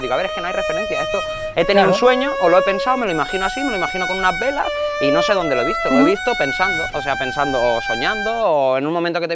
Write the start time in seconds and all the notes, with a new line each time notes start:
0.00 D#5
1.58 C#5
3.06 F#5
4.63 D5
5.41 E5
6.14 F#5
6.92 G5